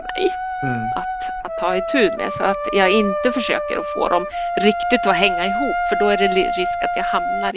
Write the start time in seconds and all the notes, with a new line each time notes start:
0.00 F#5
1.45 E5
2.16 D5
4.31 F5